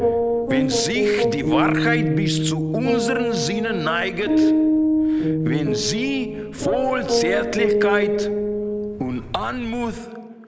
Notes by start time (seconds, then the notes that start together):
0.00 A#3
0.47 C4
0.70 A#3
0.94 G#3
1.17 A#3
1.43 D#3
2.84 A#3
4.25 D#4
5.20 D#3
5.64 G#3
6.61 C#4
7.08 A#3
7.54 G#3